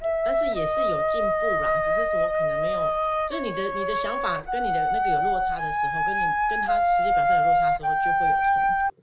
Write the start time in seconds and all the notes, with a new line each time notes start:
0.00 E5
0.54 D#5
3.30 C#5
4.45 F#5
5.56 G#5
6.67 F5
7.82 G5